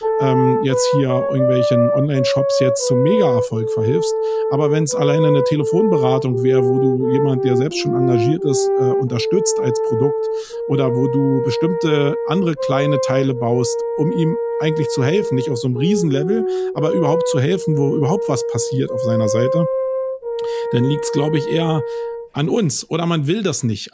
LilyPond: \new Staff \with { instrumentName = "horn" } { \time 4/4 \tempo 4 = 86 a'4 b'8 cis''8 d''4 cis''4 | b'4 a'2 b'4 | a'4 g'4 a'8 g'8 f'4 | g'4 a'2 ais'4~ |
ais'2 c''4 ais'4~ | ais'2~ ais'8 gis'8 fis'4 | b'4 ais'2 c''4~ | c''4 ais'2. | }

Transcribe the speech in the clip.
ähm, jetzt hier irgendwelchen Online-Shops jetzt zum Mega-Erfolg verhilfst. Aber wenn es alleine eine Telefonberatung wäre, wo du jemand, der selbst schon engagiert ist, äh, unterstützt als Produkt oder wo du bestimmte andere kleine Teile baust, um ihm eigentlich zu helfen, nicht auf so einem Riesenlevel, aber überhaupt zu helfen, wo überhaupt was passiert auf seiner Seite, dann liegt es, glaube ich, eher an uns oder man will das nicht.